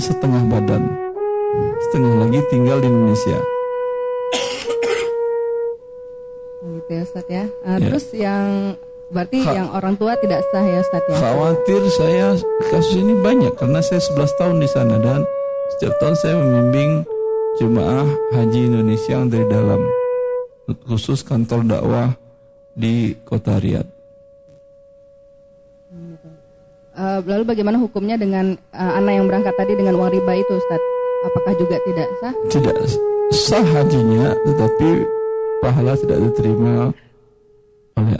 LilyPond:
\new Staff \with { instrumentName = "horn" } { \time 4/4 \tempo 4 = 52 fis'4 gis'8 ais'8 b'2 | ais'4 b'2.~ | b'8. cis''4 b'4 a'8 b'8 cis''16~ | cis''4.~ cis''16 d''4 a'4~ a'16~ |
a'8. b'4 cis''2~ cis''16~ | cis''1~ | cis''4 b'2. | a'8 gis'8 a'2 gis'4 | }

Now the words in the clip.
setengah badan. Setengah lagi tinggal di Indonesia. gitu ya Ustadz ya. Ah, Ya. Terus yang berarti Kha- yang orang tua tidak sah ya Ustadz ya. Khawatir saya kasus ini banyak karena saya 11 tahun di sana dan setiap tahun saya membimbing jemaah haji Indonesia yang dari dalam khusus kantor dakwah di kota Riyadh. Eh, lalu bagaimana hukumnya dengan eh, anak yang berangkat tadi dengan uang riba itu Ustadz? Apakah juga tidak sah? Tidak sah hajinya tetapi pahala tidak diterima oleh